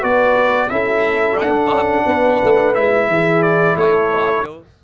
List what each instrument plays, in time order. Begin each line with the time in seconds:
0.00 tuba B3, trombone F#4, horn B4, trumpet D5
0.69 tuba C#4, trombone E4, horn A4, trumpet E5
1.40 trombone D4, tuba D4, trumpet F#5
1.70 tuba C#4
2.05 tuba B3, horn B4
2.43 tuba A3
2.74 tuba G#3, trombone E4, trumpet E5
3.08 tuba E3, horn G#4
3.42 trumpet D5
3.75 tuba A3, horn A4, trumpet C#5